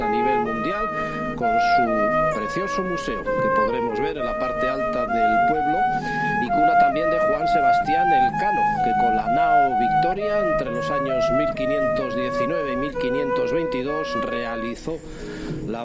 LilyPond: \new Staff \with { instrumentName = "flute" } { \time 4/4 \tempo 4 = 130 gis'4 dis''2 f''4 | dis''4 cis''2 c''4 | ais'8 gis'8 dis''2 f''4 | fis''4 gis''4 f''4 dis''4 |
f''4 g''4 gis''4 fis''4 | f''4 fis''4 dis''4 cis''4 | e''4 dis''4 cis''2 | b'2 cis''2 | }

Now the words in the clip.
a nivel mundial, con su precioso museo que podremos ver en la parte alta del pueblo, y cuna también de Juan Sebastián Elcano, que con la nao Victoria entre los años 1519 y 1522 realizó la